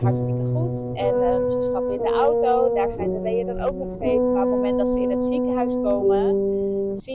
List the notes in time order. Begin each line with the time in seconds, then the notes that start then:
0.00 B2
1.00 B3
1.98 A#3
3.00 F#3
4.03 B3
5.99 G3